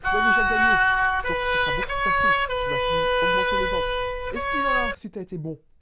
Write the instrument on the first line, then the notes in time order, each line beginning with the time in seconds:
oboe
0.03 F#4
1.23 B4
1.88 C#5
2.48 B4
4.34 C#5